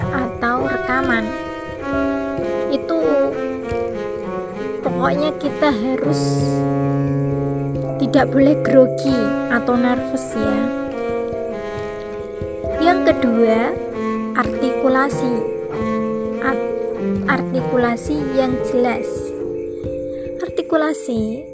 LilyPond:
\new Staff \with { instrumentName = "double bass" } { \time 4/4 \tempo 4 = 99 fis4 fis'8 f'8 dis'4 cis'4 | gis4 cis'8 c'8 ais8 gis8 fis8 gis8 | f8 fis8 gis4 cis2~ | cis2. cis'4 |
c'4 cis'4 ais4 gis4~ | gis4 cis'4 ais4 a4 | ais4 dis4 a4 ais4 | g8 f8 dis4 gis2 | }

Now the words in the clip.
atau rekaman. Itu pokoknya kita harus tidak boleh grogi atau nervous ya. Yang kedua, artikulasi. artikulasi yang jelas. Artikulasi